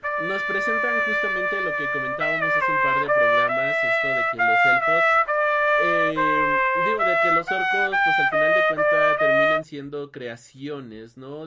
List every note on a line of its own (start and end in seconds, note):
0.03 2.19 D5
2.19 2.40 E5
2.40 2.61 D5
2.61 3.04 C5
3.07 3.48 D5
3.48 4.36 E5
4.38 4.81 F5
4.81 5.25 E5
5.27 6.14 D5
6.16 6.98 C5
6.98 7.42 E5
7.47 7.90 F#5
7.91 8.31 G5
8.31 8.75 D#5
8.77 9.17 D5
9.17 9.61 D#5